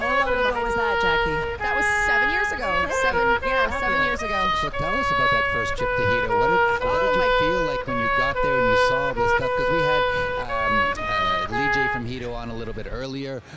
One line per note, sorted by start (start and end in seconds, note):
0.00 0.26 C#5
0.26 0.52 B4
0.54 1.58 A#4
1.59 2.61 G#4
2.61 2.87 C#5
2.89 3.12 C5
3.12 3.38 A#4
3.42 3.68 C5
3.70 4.18 C#5
4.18 4.70 D#5
4.72 5.77 C#5
5.77 6.28 B4
6.28 6.80 A#4
6.80 7.84 B4
7.87 8.34 C#5
8.34 9.13 B4
9.16 9.40 A#4
9.40 10.45 B4
10.48 10.95 C#5
10.95 11.48 D#5
11.51 12.03 G#4